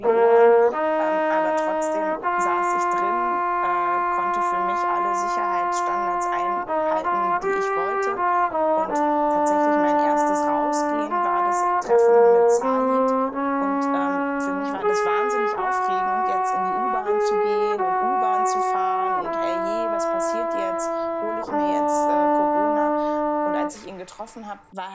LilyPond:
\new Staff \with { instrumentName = "trombone" } { \time 4/4 \tempo 4 = 81 ais4 dis'2 f'4~ | f'1~ | f'4 dis'8 f'8 g'4 f'8 dis'8 | d'2. f'4 |
ais4 c'4 cis'2 | gis'4 fis'2 gis'4 | fis'2 e'2~ | e'4 d'2. | }